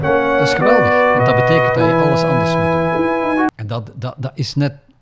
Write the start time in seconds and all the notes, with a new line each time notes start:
0.00 A#3 C#4 C#5 F#5
0.59 B3 F#4 B4 D5
1.16 B2 D#5
1.75 E3 E4 G#5
2.95 E4
3.22 D#4
3.36 F#4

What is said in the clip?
Ja. Dat is geweldig, want dat betekent dat je alles anders moet doen. En dat, dat, dat is net...